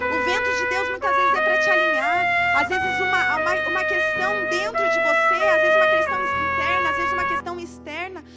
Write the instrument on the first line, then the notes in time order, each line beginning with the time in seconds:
trumpet
0.00 B4
1.01 C#5
1.34 D#5
2.01 F5
2.70 F#5
3.36 D#5
4.73 E5
5.39 D#5
6.06 C#5